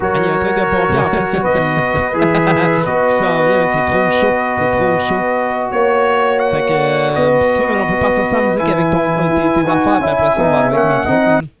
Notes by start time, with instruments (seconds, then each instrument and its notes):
0.00 tuba F#3, trombone F#4, horn A#4, trumpet C#5
1.41 tuba B3, horn B4, trumpet D#5
2.13 tuba E3, trombone G#4, trumpet E5
2.85 tuba B3, trombone F#4, trumpet D#5
5.71 tuba A#3, trumpet C#5, horn C#5
6.39 trumpet F#5
7.14 tuba B3, horn B4, trumpet D#5
8.57 tuba E3, trombone E4, trumpet G#5
9.28 tuba E4
9.61 tuba D#4, trombone F#4
9.99 tuba C#4, trombone E4, horn E5
10.37 tuba B3, trombone D#4
10.71 tuba A#3, trombone C#4, trumpet F#5
11.05 tuba C4, trombone D#4, horn D#5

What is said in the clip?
il y a un truc de pompier en plus man, qui qui s'en vient, man, c'est trop chaud, c'est trop chaud. Fait que euh, si tu veux, man, on peut partir sans musique avec ton euh, tes, tes affaires, puis après ça on va arriver avec mes trucs, man.